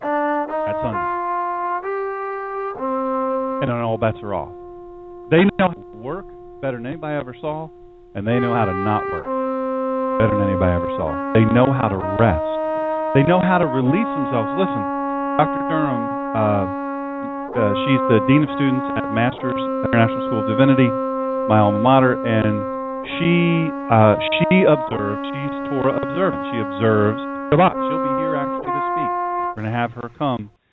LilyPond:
\new Staff \with { instrumentName = "trombone" } { \time 4/4 \tempo 4 = 65 d'8 dis'8 f'4 g'4 c'4 | f'1~ | f'4 g'4 c'2 | cis'4 dis'2 cis'4~ |
cis'2. c'4 | cis'4 c'2.~ | c'4 cis'4 dis'4 cis'4~ | cis'2 c'4 f'4 | }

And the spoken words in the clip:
at sundown. And then all bets are off. They know how to work better than anybody ever saw, and they know how to not work better than anybody ever saw. They know how to rest. They know how to release themselves. Listen, Dr. Durham, uh, uh, she's the dean of students at Masters International School of Divinity, my alma mater, and she uh, she observes. She's Torah observant. She observes Shabbat. She'll be here actually to speak. We're going to have her come